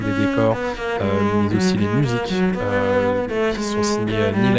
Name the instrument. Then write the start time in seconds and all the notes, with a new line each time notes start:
cello
0.00 C#4
0.52 B3
0.77 A#3
1.00 G#3
1.52 F#3
1.78 G#3
2.03 A#3
2.29 F#3
2.54 B3
3.29 A3
3.56 G#3
4.10 A3
4.33 G3